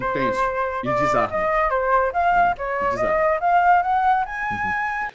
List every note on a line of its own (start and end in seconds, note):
0.00 0.85 C5
0.85 1.27 D5
1.30 1.69 D#5
1.69 2.12 C5
2.12 2.55 F5
2.57 2.96 C#5
2.96 3.39 D#5
3.39 3.82 F5
3.82 4.25 F#5
4.25 5.09 G#5